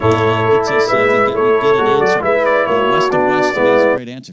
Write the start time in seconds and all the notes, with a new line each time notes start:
0.00 A2 E4 A4 C#5
0.45 A3
0.66 D5
0.87 G#3 B4 E5
1.33 A3 A4 C#5
1.77 G#3 F#4
1.99 F#3 D5
2.20 G#3 E4 B4 E5
2.45 D5
2.66 A#3 F#4 C#5
3.10 B3 D4 D5
3.54 G#3 B3 E4